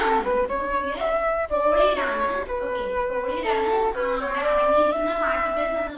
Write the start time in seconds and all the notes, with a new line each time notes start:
0.00 A4
0.23 B4
0.48 C#5
0.99 E5
1.49 D5
1.95 C#5
2.47 B4
3.44 A4
3.94 B4
4.20 C#5
4.42 D5
4.91 E5